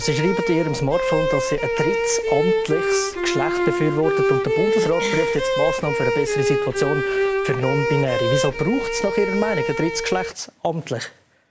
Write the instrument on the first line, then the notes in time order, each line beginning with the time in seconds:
violin
0.00 A#4
0.90 C5
1.56 A#4
2.22 A4
2.68 G4
3.15 F4
4.02 G4
4.47 A4
4.91 A#4
5.36 C5
5.82 A#4
6.26 G#4
6.73 G4
7.61 A#4
8.06 C5
8.52 A#4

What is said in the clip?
Sie schreiben in Ihrem Smartphone, dass Sie ein drittes amtliches Geschlecht befürwortet und der Bundesrat prüft jetzt Maßnahmen für eine bessere Situation für Non-Binäre. Wieso braucht es nach Ihrer Meinung ein drittes Geschlecht amtlich?